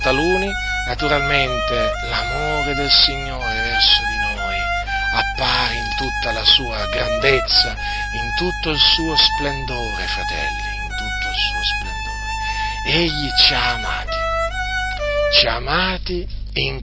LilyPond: \new Staff \with { instrumentName = "violin" } { \time 4/4 \tempo 4 = 124 gis''4 fis''4 f''4 dis''4 | f''2. g''4 | gis''4 f''4 g''4 gis''4~ | gis''2 dis''4 e''8 fis''8 |
gis''2 a''2 | gis''2~ gis''8 fis''4 gis''8~ | gis''8 a''2~ a''8 fis''4~ | fis''4 e''4 fis''4 d''4 | }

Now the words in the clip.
taluni, naturalmente l'amore del Signore verso di noi appare in tutta la sua grandezza, in tutto il suo splendore, fratelli, in tutto il suo splendore. Egli ci ha amati ci ha amati in